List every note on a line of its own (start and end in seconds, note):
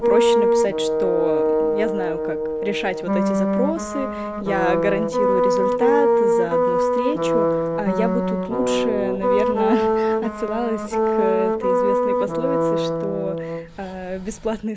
0.00 0.67 A#3
0.67 3.05 D#3
3.05 3.73 G3
3.74 4.42 G#3
4.44 5.10 E3
5.10 5.78 B3
5.78 6.46 A#3
6.47 7.14 B3
7.14 7.82 E3
7.84 8.48 F#3
8.48 9.16 B2
9.20 9.54 B3
9.54 10.21 A3
10.21 10.89 G#3
10.90 11.58 A3
11.60 12.26 B3
12.26 13.63 E3